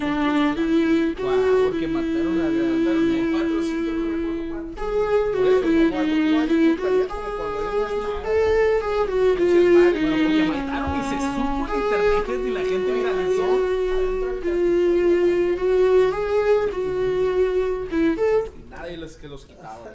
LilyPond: \new Staff \with { instrumentName = "viola" } { \time 4/4 \tempo 4 = 104 d'4 e'4 fis'4 e'4~ | e'1~ | e'16 gis'4 fis'8 e'8 dis'4 e'8 fis'16~ | fis'16 gis'2 a'4 gis'8 fis'16~ |
fis'16 f'4 dis'4 cis'4.~ cis'16~ | cis'16 gis'4 fis'2~ fis'8.~ | fis'4 f'2 fis'4 | gis'4 fis'2 e'8 a'8 | }